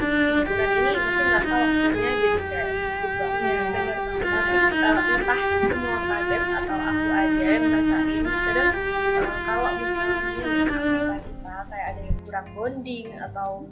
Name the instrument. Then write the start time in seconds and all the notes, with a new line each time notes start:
cello
0.00 D4
0.45 G4
0.94 F4
1.44 D#4
1.93 G#4
2.38 G4
4.23 F4
4.71 D#4
4.96 F4
5.21 G4
5.71 F4
6.67 D#4
8.25 F4
8.73 G4
9.24 F4
10.43 D#4
10.69 D4